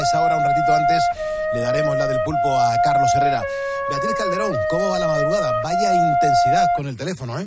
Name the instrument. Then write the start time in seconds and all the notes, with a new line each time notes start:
flute
0.00 F5
1.15 D#5
2.30 F5
3.40 C#5
4.51 D#5
5.67 F5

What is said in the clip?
Esa hora, un ratito antes, le daremos la del pulpo a Carlos Herrera. Beatriz Calderón, ¿cómo va la madrugada? Vaya intensidad con el teléfono, ¿eh?